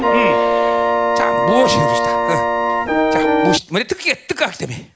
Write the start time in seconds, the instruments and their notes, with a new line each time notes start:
0.00 tuba A#3, trombone F4, horn D5, trumpet A#5
2.86 tuba D#4, trombone D#4, horn A#4, trumpet G5
3.24 trombone D4